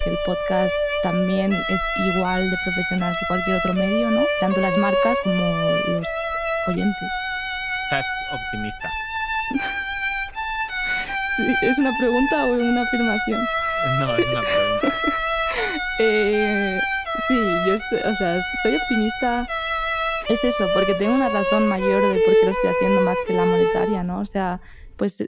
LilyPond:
\new Staff \with { instrumentName = "violin" } { \time 4/4 \tempo 4 = 80 d''2 e''4 fis''4 | e''4 d''4 cis''4 d''4 | e''4 fis''2~ fis''8. a''16~ | a''8. g''4 a''8 fis''8 g''4 a''16~ |
a''8. fis''4 e''4 d''4 e''16~ | e''8. fis''4 g''4 e''4 fis''16~ | fis''2 e''4 d''4 | cis''4 b'8 a'8 b'4 a'4 | }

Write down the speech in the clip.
que el podcast también es igual de profesional que cualquier otro medio, ¿no? Tanto las marcas como los oyentes. ¿Estás optimista? sí, ¿Es una pregunta o una afirmación? No, es una pregunta. Eh, Sí, yo o sea, soy optimista. Es eso, porque tengo una razón mayor de por qué lo estoy haciendo más que la monetaria, ¿no? O sea, pues